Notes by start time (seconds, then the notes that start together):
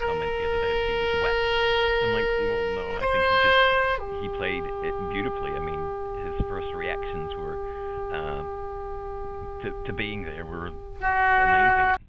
0.00 A#4
3.01 C5
3.98 G4
11.00 F#4